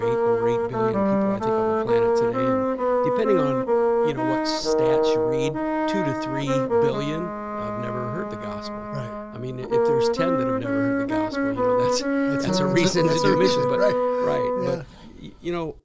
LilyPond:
\new Staff \with { instrumentName = "bassoon" } { \time 4/4 \tempo 4 = 130 ais4. a8 g4 a4 | ais4 c'4 b4 c'4 | ais4 dis'4 dis2 | dis'2 c'8 ais8 gis4~ |
gis1~ | gis4 ais4 c'4 cis'4 | dis'8 cis'8 b4 cis'4 fis4 | b1 | }